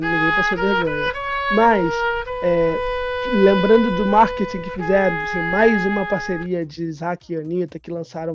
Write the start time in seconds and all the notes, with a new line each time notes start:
0.02 G#4
0.56 A#4
0.86 B4
1.13 C#5
1.69 A#4
2.26 B4
4.79 G#4